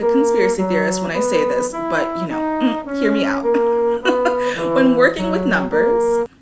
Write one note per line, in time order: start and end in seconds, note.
0.00 0.56 A#3
0.56 1.11 F#3
1.11 1.69 B3
1.72 2.29 E4
2.29 2.85 D#4
2.85 3.42 C#4
3.42 3.99 A#3
4.02 4.55 B3
4.55 5.12 E3
5.17 5.70 F#3
5.70 6.26 A#3